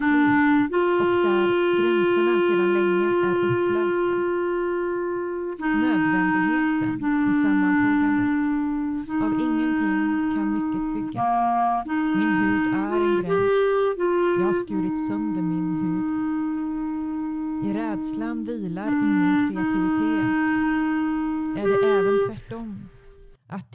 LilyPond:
\new Staff \with { instrumentName = "clarinet" } { \time 4/4 \tempo 4 = 86 d'4 f'2.~ | f'1 | dis'2 d'2~ | d'4 dis'2. |
ais4 dis'4. f'8 g'4 | f'4 dis'2.~ | dis'2. d'4 | dis'2. g'4 | }